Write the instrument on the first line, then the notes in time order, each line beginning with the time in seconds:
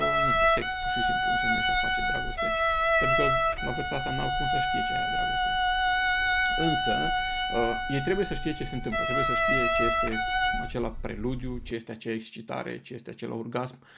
violin
0.00 E5
0.61 F#5
2.37 E5
3.57 F#5
8.91 E5
10.11 F#5